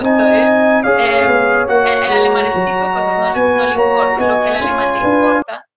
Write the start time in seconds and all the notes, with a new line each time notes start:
0.00 C4 D#4 D#5 G#5
0.83 C#4 G#4 C#5 F5
1.27 B3
1.67 A#3 F#4 F#5
2.08 G#3 A#5
2.54 F#3
2.93 D#5
3.34 B3 B4 G#5
3.74 A#3 C#5 A#5
4.18 B3 D#5 G#5
4.60 C#4 F4 C#5
5.00 D4 B4